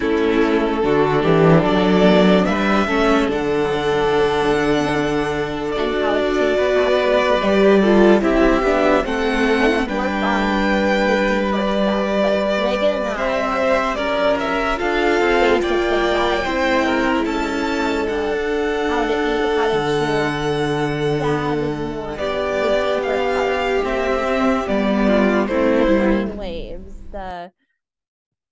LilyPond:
<<
  \new Staff \with { instrumentName = "violin" } { \time 4/4 \tempo 4 = 73 a'2 d''4 e''4 | fis''2. d''4~ | d''2 e''4 fis''4 | g''2 d''2 |
e''4 d''8 e''8 f''4 g''4~ | g''4 a''4 fis''2~ | fis''2. d''4 | f''4 e''4 d''4 c''4 | }
  \new Staff \with { instrumentName = "violin" } { \time 4/4 e'4 fis'8 g'8 a'4 b'8 a'8~ | a'1 | b'4. a'8 g'4 a'4 | b'1 |
c''4 ais'4 a'4 d''4 | c''8 ais'8 a'2.~ | a'2. g'4~ | g'2~ g'8 f'8 e'4 | }
  \new Staff \with { instrumentName = "viola" } { \time 4/4 cis'4 d'2~ d'8 cis'8 | d'2. fis'4~ | fis'4 g'8 f'8 e'8 d'8 c'4 | d'2 g'2~ |
g'2 f'2 | e'2 d'2~ | d'1~ | d'4 c'4 b4 c'8 e'8 | }
  \new Staff \with { instrumentName = "cello" } { \time 4/4 a4 d8 e8 fis4 g8 a8 | d2. d'4 | b4 g4 c'8 b8 a4 | g1 |
c'4 cis'4 d'8 c'8 ais4 | c'4 cis'4 d'2 | d2. b4~ | b4 c'4 g4 a8 g8 | }
>>